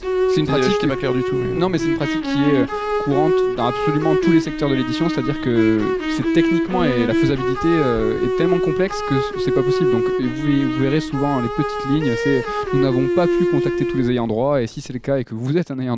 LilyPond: \new Staff \with { instrumentName = "viola" } { \time 4/4 \tempo 4 = 135 fis'4 gis'4 fis'2 | e'8 dis'8 cis'4 gis'4 fis'4 | gis'4 fis'8 e'8 dis'2~ | dis'8 e'8 fis'8 dis'8 e'4 b4 |
e'8 fis'8 gis'4 fis'2 | gis'4 fis'2 dis'4~ | dis'4 gis'2 ais'4 | gis'8 fis'8 f'2. | }